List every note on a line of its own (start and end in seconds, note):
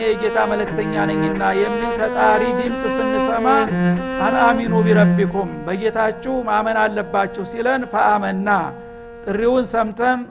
0.00 0.66 A#3
0.70 1.36 D#3
1.37 2.00 A#3
2.00 2.66 B3
2.69 3.34 C4
3.34 3.67 A3
3.69 3.97 F3
3.97 4.62 C4
4.66 5.30 F3
5.30 9.91 A#3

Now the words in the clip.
የጌታ መለክተኛ ነኝና የሚል ተጣሪ ድምፅ ስንሰማ አንአሚኑ ቢረቢኩም በጌታችሁ ማመን አለባችሁ ሲለን ፈአመና ጥሪውን ሰምተን